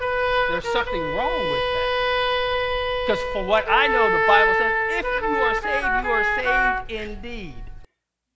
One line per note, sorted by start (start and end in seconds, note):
0.00 0.60 B4
0.63 0.83 A#4
0.85 3.65 B4
3.66 5.03 A4
5.03 5.21 B4
5.21 5.61 A4
5.62 5.81 G#4
5.81 6.01 F#4
6.03 6.43 G#4
6.44 6.84 F#4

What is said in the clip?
There's something wrong with that. Because from what I know, the Bible says, if you are saved, you are saved indeed.